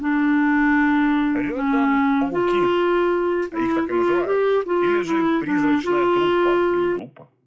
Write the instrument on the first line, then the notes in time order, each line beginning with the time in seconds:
clarinet
0.00 D4
1.54 C#4
2.31 F4
3.51 E4
3.87 F4
4.25 G4
4.65 F4
5.04 E4
5.43 D4
5.83 F4